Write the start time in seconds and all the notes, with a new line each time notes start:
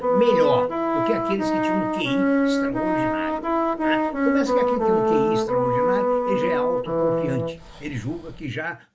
0.00 B3
0.68 E4
1.37 D#4
2.03 C#4
2.73 D#4
3.42 E4
3.78 D#4
4.12 C#4
4.45 B3
4.78 A3
5.46 B3
6.84 E3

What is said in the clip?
melhor do que aqueles que tinham um QI extraordinário. Né? Começa que aquele tem um QI extraordinário, ele já é autoconfiante. Ele julga que já